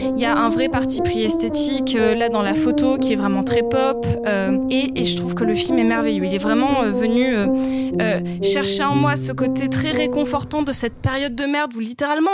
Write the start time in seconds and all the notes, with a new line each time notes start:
0.00 C4
0.24 D4
0.46 E4
0.71 C4
0.98 F4
1.24 E4
1.49 D4
1.72 C4
1.98 A#3
2.46 D#4
2.69 D4
2.97 C4
3.46 A#3
4.45 C4
4.95 F3
5.41 F4
5.68 E4
5.94 D4
6.18 C#4
6.42 D4
6.69 C4
6.90 B3
7.43 C4
7.91 F3
8.40 G3
8.89 C3
9.38 C4
9.90 B3